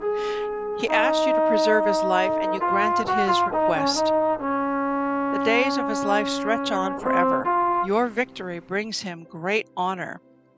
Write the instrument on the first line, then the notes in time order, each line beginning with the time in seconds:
trombone
0.00 G#4
0.88 D#4
2.60 F4
3.07 F#4
3.27 F4
3.53 D#4
3.75 C#4
3.95 D#4
4.39 C#4
7.03 C4
7.44 F4